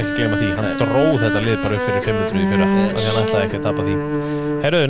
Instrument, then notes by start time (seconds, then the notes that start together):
cello
0.00 D4
0.59 C#4
1.15 D4
1.45 C#4
1.73 B3
2.05 A3
2.31 G3
2.91 A3
3.51 D3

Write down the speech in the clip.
ekki gleyma því. Hann Nei. dróð þetta lið bara upp fyrir 500 í fyrra Yes. af því hann ætlaði ekki að tapa því. Herruðu,